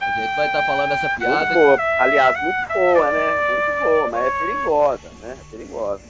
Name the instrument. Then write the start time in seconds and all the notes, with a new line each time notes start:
trumpet
0.00 G5
1.20 F#5
1.78 E5
2.35 F#5
2.68 E5
2.94 D5
4.13 C#5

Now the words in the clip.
A gente vai estar tá falando essa piada. Muito boa. Aliás, muito boa, né? Muito boa, mas é perigosa, né? É perigosa.